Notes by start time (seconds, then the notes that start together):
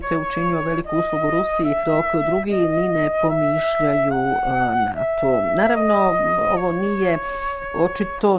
0.01 C#5
0.84 D#5
1.63 E5
2.49 D#5
3.29 E5
4.10 F#5
4.94 E5
5.75 D#5
6.56 C#5